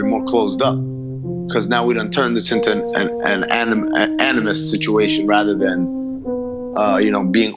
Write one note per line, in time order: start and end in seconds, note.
0.00 0.62 C4
0.62 1.23 C3
1.23 2.48 F3
2.50 3.74 A#3
3.74 4.36 D#4
4.36 4.98 D#3
4.98 5.58 D#4
5.58 6.20 C4
6.24 6.85 B3
6.85 7.47 C4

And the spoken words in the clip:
and more closed up because now we done turn this into an an, an anim, an situation rather than uh, you know, being